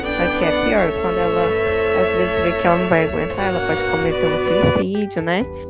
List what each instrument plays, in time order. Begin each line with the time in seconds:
0.00 cello B3, viola D4, violin D5 G5
0.43 violin F#5
0.75 cello A3, viola A4, violin C#5 E5
3.36 cello A#3, viola F#4, violin F#5
4.09 cello B3, violin B4 D5